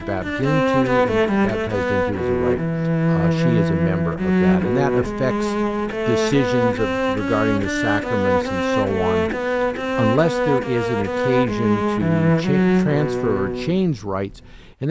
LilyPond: \new Staff \with { instrumentName = "cello" } { \time 4/4 \tempo 4 = 140 e'8 d'8 c'4 b8 a8 g8 a8 | b4 b,4 e2~ | e4.~ e16 fis4 b,4 gis16~ | gis4.~ gis16 a4 b4 c'16~ |
c'8. cis'4 d'4 b4 c'16~ | c'8. a4 b4 c'4 b16~ | b8. ais4 b4 gis4~ gis16 | e4 fis4 b,2 | }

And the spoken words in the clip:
baptized into and baptized into as a rite, uh, she is a member of that, and that affects decisions of regarding the sacraments and so on, unless there is an occasion to cha- transfer or change rites, and